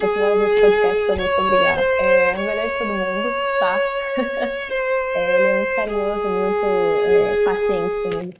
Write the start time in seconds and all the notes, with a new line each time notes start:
0.00 G#4
1.18 C#5
1.76 C5
2.36 C#5
4.69 C5
5.87 G#4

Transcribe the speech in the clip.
Você vai ouvir esse podcast que eu vou te obrigar. É o melhor de todo mundo, tá? É, ele é muito carinhoso, muito é, paciente comigo.